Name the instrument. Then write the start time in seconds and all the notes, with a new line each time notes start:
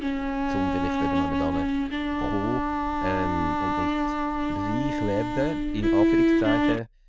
viola
0.00 C#4
1.91 D4
5.82 E4
6.44 D4